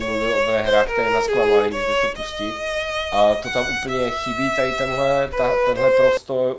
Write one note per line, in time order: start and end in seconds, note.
0.00 0.65 C#5
0.65 0.86 C5
0.86 1.28 A#4
1.28 1.71 G#4
1.71 2.14 C#5
2.15 3.44 D#5
3.44 3.87 F#5
3.88 5.28 E5
5.32 5.75 B4
5.75 6.17 C5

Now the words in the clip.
mluvil ve hrách, které nás klamaly, můžete si to pustit. A to tam úplně chybí, tady tenhle, ta, tenhle prostor